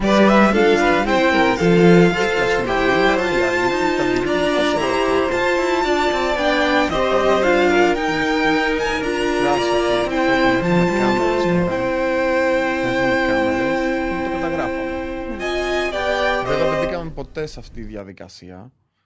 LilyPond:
<<
  \new Staff \with { instrumentName = "violin" } { \time 4/4 \tempo 4 = 113 d''8 e''8 f''4 g''4 f''4~ | f''4 g''4 a''2 | ais''2 a''2 | g''4 dis''4 f''4 g''4~ |
g''8 gis''8 ais''2 g''4 | a''2 g''2~ | g''1~ | g''4 gis''4 g''4 dis''4 | }
  \new Staff \with { instrumentName = "violin" } { \time 4/4 b'4 a'8 b'8 c''8 ais'8 a'4 | c''1 | d''4 c''2 d''4~ | d''4 c''4. ais'4.~ |
ais'2 d''4 c''4~ | c''1~ | c''1~ | c''4 dis''4 d''4 c''4 | }
  \new Staff \with { instrumentName = "viola" } { \time 4/4 g'4 f'4 e'4 f'4 | a'4 g'4 f'2~ | f'4 g'4 f'2 | d'4 g'4 f'4 dis'4~ |
dis'4 f'2 e'4 | f'2 e'2~ | e'1~ | e'4 f'4 g'2 | }
  \new Staff \with { instrumentName = "cello" } { \time 4/4 g4 d'4 c'4 f4 | f'4 e'4 f'4 dis'4 | d'4 e'4 f'8 e'8 d'8 c'8 | b4 c'4 d'4 dis'4~ |
dis'4 d'4 ais4 c'4 | f8 g8 a8 f8 c'2~ | c'1~ | c'2 b4 c'4 | }
>>